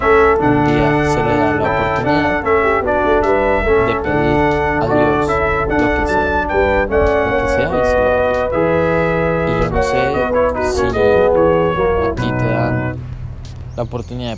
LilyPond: <<
  \new Staff \with { instrumentName = "trumpet" } { \time 4/4 \tempo 4 = 148 e''4 fis''2. | g''4 fis''4 e''4 d''4 | e''2 fis''2 | d''4 e''4 fis''4 a''4 |
g''4 fis''2 dis''4~ | dis''4 e''2. | fis''4 dis''8 cis''8 b'8 cis''8 dis''4 | cis''2 b'2 | }
  \new Staff \with { instrumentName = "horn" } { \time 4/4 a'1~ | a'2~ a'8 g'8 fis'4 | b'4 a'2.~ | a'1 |
b'4 d''4 cis''4 b'4~ | b'1 | cis''4 b'4 fis'4 gis'4~ | gis'4 fis'8 e'8 dis'2 | }
  \new Staff \with { instrumentName = "trombone" } { \time 4/4 cis'4 d'2. | e'4 d'4 cis'4 d'4~ | d'4 cis'4 d'2 | fis'4 e'4 d'2~ |
d'4 cis'2 fis'4~ | fis'4 gis'2. | fis'4. e'8 dis'8 cis'8 b4~ | b4 ais4 fis2 | }
  \new Staff \with { instrumentName = "tuba" } { \time 4/4 a4 d2 d'4 | cis'4 d'4 a4 b8 a8 | g4 a4 d2 | d'4 cis'4 d'4 fis4 |
g4 a4 ais4 b4~ | b4 e2. | ais4 b4. ais8 gis8 fis8 | e4 fis4 b,2 | }
>>